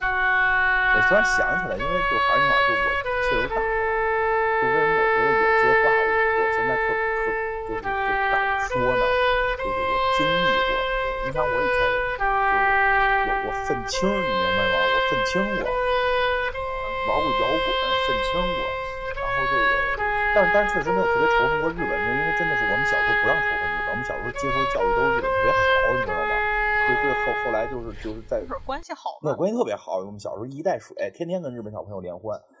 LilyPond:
\new Staff \with { instrumentName = "oboe" } { \time 4/4 \tempo 4 = 69 fis'2 cis''4. b'8 | a'1~ | a'4 g'4 b'4 c''4~ | c''4 b'4 g'2 |
c''2 b'4 c''4~ | c''2 cis''4 gis'4 | ais'4 gis'2. | cis''8 ais'8 c''4 gis'2 | }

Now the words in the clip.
我突然想起来，因为就是还是那句话，就我岁数大了，就为什么我觉得有些话，我现在特特。就是就敢说呢，就是我经历过，就你想我以前也就是有过愤青，你明白吗？我愤青过，啊玩过摇滚，愤青过，然后这个，但是但是确实没有特别仇恨过日本，是因为真的是我们小时候不让仇恨日本，我们小时候接受的教育都是日本特别好，你知道吗？所以所以后后来就是就是在关系好，那关系特别好，我们小时候一袋水，天天跟日本小朋友联欢。